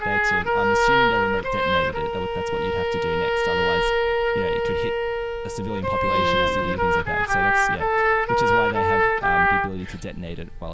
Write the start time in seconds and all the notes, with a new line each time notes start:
0.00 G#4
0.45 A#4
1.43 C5
1.93 A#4
5.82 C5
6.77 A#4
7.06 G#4
7.27 G4
7.79 A4
8.27 A#4
8.74 A4
9.21 G4